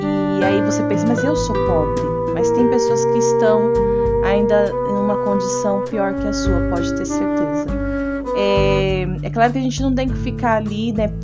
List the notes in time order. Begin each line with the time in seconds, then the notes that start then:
0.00 D4
1.22 B3
2.36 A#3
4.69 B3
5.91 C#4
7.07 D4
7.66 C#4
8.23 B3